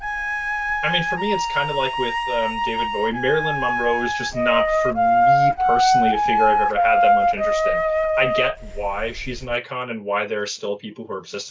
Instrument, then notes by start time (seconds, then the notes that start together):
flute
0.00 G#5
1.16 A#5
3.12 G#5
4.33 D#5
4.94 F5
5.55 F#5
6.12 G#5
6.75 F5
7.36 D#5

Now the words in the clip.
I mean, for me, it's kind of like with um, David Bowie. Marilyn Monroe is just not, for me personally, a figure I've ever had that much interest in. I get why she's an icon and why there are still people who are obsessed